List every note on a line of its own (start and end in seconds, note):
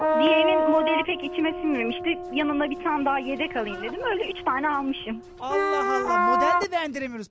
0.00 1.05 D#4
1.05 5.49 F4
5.49 6.05 G4
6.07 6.62 F4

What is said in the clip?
Diğerinin modeli pek içime sinmemişti. Yanına bir tane daha yedek alayım dedim. Öyle üç tane almışım. Allah Allah model de beğendiremiyoruz.